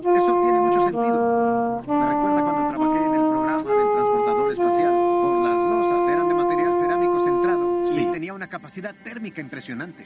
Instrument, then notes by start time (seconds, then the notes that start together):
saxophone
0.00 F4
0.90 A#3
1.84 D4
2.73 D#4
3.64 G#4
4.52 F4